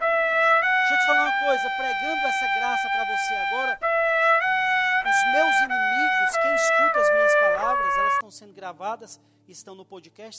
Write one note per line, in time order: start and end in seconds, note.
0.00 0.62 E5
0.62 1.25 F#5
1.25 3.78 G5
3.81 4.40 E5
4.40 5.04 F#5
5.04 5.68 G5
5.69 6.32 F#5
6.33 6.93 E5
6.93 7.56 D5
7.61 8.21 C#5